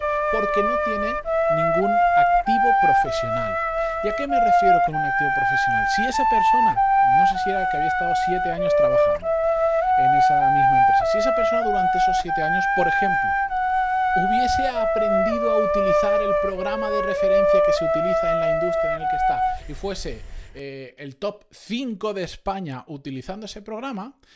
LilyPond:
\new Staff \with { instrumentName = "flute" } { \time 4/4 \tempo 4 = 98 d''2 e''4 f''4 | g''4 e''2 f''4 | g''2 a''4 g''4 | fis''2 d''4 e''4 |
fis''4 g''4 e''4 fis''4 | g''2 fis''2 | e''4 d''2 cis''4 | d''4 e''2 fis''4 | }